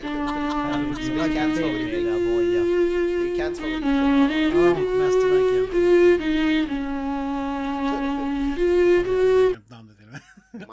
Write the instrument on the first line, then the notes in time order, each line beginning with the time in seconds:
viola
0.03 D4
0.97 D#4
1.91 F4
3.58 D#4
3.81 C#4
4.29 D#4
4.52 F4
4.74 F#4
5.72 F4
6.19 D#4
6.67 C#4
8.57 F4
9.04 F#4